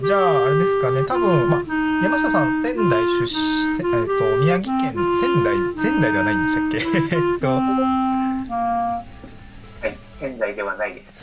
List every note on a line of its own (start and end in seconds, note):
0.00 1.09 G4
1.10 1.65 F4
1.65 2.73 D#4
2.73 3.28 F4
3.30 3.80 D#4
3.80 4.05 F4
4.05 4.60 G4
4.63 4.91 C4
4.94 5.73 F4
5.73 6.80 D#4
6.80 7.08 E4
7.11 7.38 F4
7.39 8.47 C4
8.47 9.01 A#3